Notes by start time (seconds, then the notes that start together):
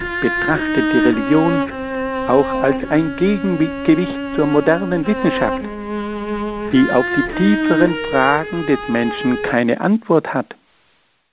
0.00 F4
0.57 D#4
1.12 C#4
1.69 C4
2.84 C#4
5.04 C4
5.60 G#3
6.72 F4
7.32 D#4
7.87 A#4
8.39 G#4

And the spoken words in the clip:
betrachtet die Religion auch als ein Gegengewicht zur modernen Wissenschaft, die auf die tieferen Fragen des Menschen keine Antwort hat.